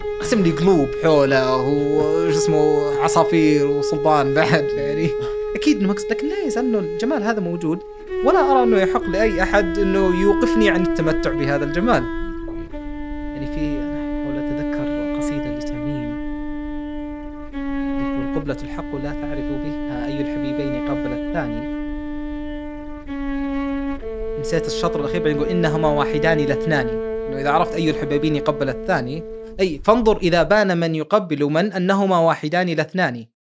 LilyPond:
\new Staff \with { instrumentName = "viola" } { \time 4/4 \tempo 4 = 65 gis'1~ | gis'1~ | gis'8. fis'4 e'2~ e'16~ | e'4.~ e'16 d'2~ d'16~ |
d'2. cis'4 | d'1~ | d'4 cis'4 a2~ | a1 | }